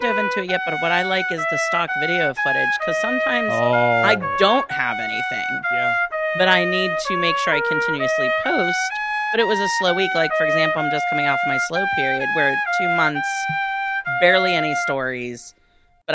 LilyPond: \new Staff \with { instrumentName = "trumpet" } { \time 4/4 \tempo 4 = 128 b'4 fis''2 e''4 | fis''4 gis''4 dis''2 | f''4 cis''4 fis''2 | f''4 dis''2 cis''4 |
ais'4 dis''4 fis''4 gis''4 | ais''4 fis''4 dis''4 f''4~ | f''4 g''4 gis''4 f''4 | g''2 f''2 | }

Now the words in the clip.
dove into it yet, but what I like is the stock video footage because sometimes Oh, I don't have anything Yeah. but I need to make sure I continuously post. But it was a slow week. Like, for example, I'm just coming off my slow period where two months, barely any stories, but